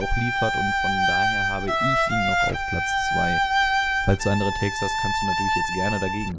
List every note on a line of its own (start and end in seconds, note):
0.00 1.67 G5
1.67 2.09 E5
2.09 2.51 F5
2.53 4.19 G5
4.19 6.30 A5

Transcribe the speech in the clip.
auch liefert. Und von daher habe ich ihn noch auf Platz 2. Falls du andere Takes hast, kannst du natürlich jetzt gerne dagegen